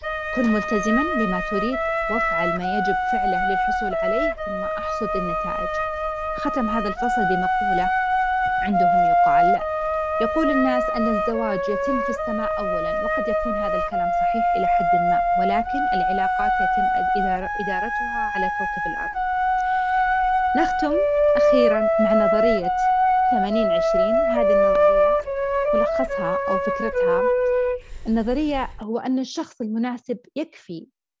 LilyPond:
\new Staff \with { instrumentName = "flute" } { \time 4/4 \tempo 4 = 69 dis''2 e''4 fis''4~ | fis''8 e''8 dis''2. | fis''2 f''4 dis''4~ | dis''4 cis''4 dis''2 |
f''2 fis''2 | gis''2 fis''2 | d''4 e''4 fis''4 e''4 | d''4 cis''8 d''16 e''16 cis''4 b'4 | }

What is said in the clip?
كن ملتزما بما تريد وافعل ما يجب فعله للحصول عليه ثم أحصد النتائج. ختم هذا الفصل بمقولة عندهم يقال يقول الناس أن الزواج يتم في السماء أولا وقد يكون هذا الكلام صحيح إلى حد ما ولكن العلاقات يتم إدارتها على كوكب الأرض. نختم أخيرا مع نظرية 80 20 هذه النظرية ملخصها أو فكرتها. النظرية هو أن الشخص المناسب يكفي